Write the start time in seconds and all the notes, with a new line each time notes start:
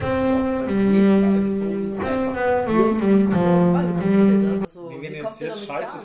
0.00 C4
0.66 G3
2.02 C4
2.35 B3
2.66 A3
2.99 G3
3.33 F3
4.00 G3